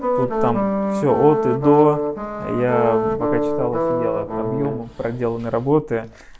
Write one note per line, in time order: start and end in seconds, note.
0.00 0.27 B3
0.29 0.53 A3
0.53 1.06 G3
1.06 1.59 A3
1.60 2.13 D3
2.15 2.67 G#3
2.67 3.18 A3
3.18 3.71 D3
3.71 4.25 E3
4.27 4.80 A2